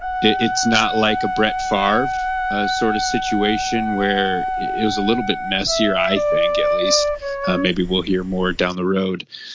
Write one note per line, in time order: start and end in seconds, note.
0.00 5.64 F#5
5.66 6.15 E5
6.15 7.17 D5
7.20 7.71 C#5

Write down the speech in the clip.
it, it's not like a Brett Favre uh, sort of situation where it, it was a little bit messier. I think, at least. Uh, maybe we'll hear more down the road.